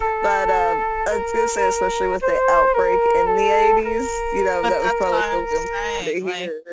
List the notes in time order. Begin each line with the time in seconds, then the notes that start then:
0.00 A4
1.09 A#4
2.21 C5
2.73 A#4
3.26 A4
3.84 A#4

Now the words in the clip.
But uh, I was gonna say, especially with the outbreak in the 80s, you know, but that was probably the saying, like,